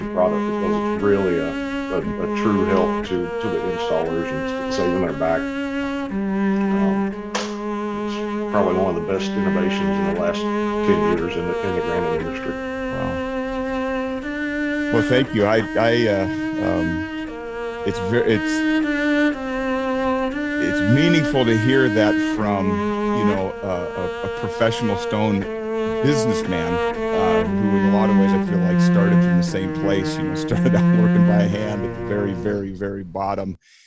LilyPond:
\new Staff \with { instrumentName = "cello" } { \time 4/4 \tempo 4 = 59 gis4 cis'4 gis4 ais4 | c'4 cis'4 g4 gis4~ | gis4 g4 gis4 ais4 | c'2 d'4 dis'4~ |
dis'4 ais4 dis'8 d'8 c'4 | d'4 dis'4 gis4 ais4~ | ais4 a4 ais8 a8 g4 | f4 dis4 f4 ais,4 | }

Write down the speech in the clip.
a product because it's really a a, a true help to to the installers and, and saving their back. Um, it's probably one of the best innovations in the last ten years in the in the granite industry. Wow. Well, thank you. I I uh, um, it's very it's it's meaningful to hear that from you know uh, a, a, professional stone businessman uh, who in a lot of ways i feel like started from the same place you know started out working by hand at the very very very bottom